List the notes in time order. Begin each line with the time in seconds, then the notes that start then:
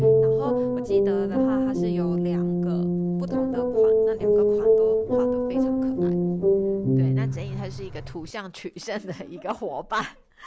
0.00 A3
0.44 B3
0.88 G3
1.33 C4
1.73 F3
3.31 C4
3.52 B3
3.73 A3
4.21 G#3
4.62 A3
5.09 B3
5.53 C4
5.96 F3
6.41 G3
6.84 C3